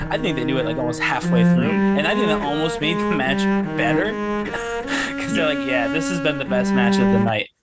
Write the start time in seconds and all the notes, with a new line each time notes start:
0.00 D#3
1.22 F3
1.63 G3
2.02 G#3
2.44 A#3
2.81 G#3
3.26 G3
3.64 D#3
4.05 G#3
4.48 A#3
4.83 C#4
6.46 G3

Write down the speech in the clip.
I think they knew it like almost halfway through, Mm. and I think that almost made the match better because they're like, yeah, this has been the best match of the night.